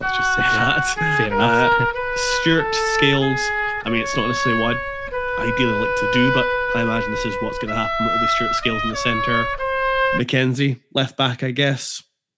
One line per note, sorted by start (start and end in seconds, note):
0.01 0.96 F#4
0.96 1.28 G#4
1.30 1.94 A#4
1.94 2.57 B4
2.57 3.20 A4
3.20 3.84 G#4
3.85 5.11 C#5
5.11 7.66 B4
7.66 8.61 E5
8.61 8.93 D#5
8.93 9.57 C#5
9.58 10.21 C5